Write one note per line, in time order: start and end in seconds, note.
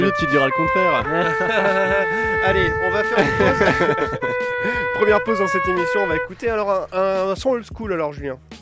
0.00 0.50 D5
0.50 1.02 C5
1.05 4.21 A4
4.21 5.26 B4
5.26 5.76 C#5
5.76 6.29 B4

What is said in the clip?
lui qui dira le contraire. Allez, on va faire une pause. Première pause dans cette émission. On va écouter alors un, un son old school, alors Julien.